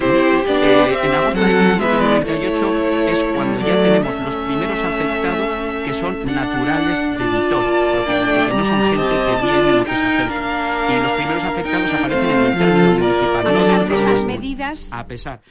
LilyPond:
<<
  \new Staff \with { instrumentName = "violin" } { \time 4/4 \tempo 4 = 134 c''4 d''4 e''4 fis''4 | e''8 d''8 cis''2. | d''4 e''2.~ | e''2 fis''2 |
a''2 g''4 ais''4 | a''2 g''4 f''4~ | f''2 g''4 f''4~ | f''4 d''2 ais'4 | }
  \new Staff \with { instrumentName = "violin" } { \time 4/4 g'2. a'4 | b'4 a'2.~ | a'1~ | a'1 |
d''1 | dis''4 d''4 ais'2~ | ais'2. c''4 | a'4 ais'4 a'4 g'4 | }
  \new Staff \with { instrumentName = "viola" } { \time 4/4 e'4 d'4 c'2 | b4 e'2. | a4 cis'2.~ | cis'2 d'2 |
f'2 d'4 g'4~ | g'4 f'4 dis'4 d'4~ | d'2 dis'8 d'8 c'4 | f'2 d'2 | }
  \new Staff \with { instrumentName = "cello" } { \time 4/4 c'4 b4 c'4 fis4 | gis4 a2~ a8 g8 | fis4 a2.~ | a2 d'2~ |
d'4 ais4. a8 g4 | c'4 d'4 dis'4 ais4~ | ais2 dis'4 a4 | f4 ais4 fis4 g4 | }
>>